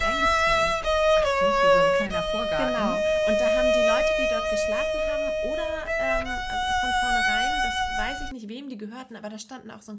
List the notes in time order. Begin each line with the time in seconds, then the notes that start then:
0.00 E5
0.83 D#5
1.23 C#5
2.10 D#5
5.85 E5
6.24 F#5